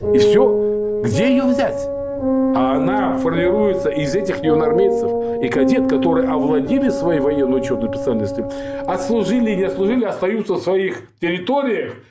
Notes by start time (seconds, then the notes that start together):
0.02 G#3
1.12 C#4
2.20 C4
3.33 C#4
4.43 A#3
5.54 C4
6.66 C#4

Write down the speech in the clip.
И все, где ее взять? А она формируется из этих юноармейцев и кадет, которые овладели своей военной учетной специальностью, отслужили не отслужили, остаются в своих территориях,